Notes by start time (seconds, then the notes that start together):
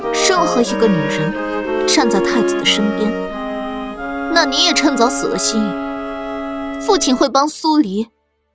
0.00 D#3 A#3 G4 D#5
0.32 F3 G#4
0.64 G3 D#4 A#4 C#5
1.31 G#3 G#4 C5
1.64 A3 F#4
1.97 A#3 C#4 F4 C#5
2.30 G#3
2.64 F#3 A#4 D#5
3.29 G#3 C4 G#4
3.95 C#3 C#4 F5
5.29 E5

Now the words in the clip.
任何一个女人站在太子的身边。那你也趁早死了心，父亲会帮苏黎，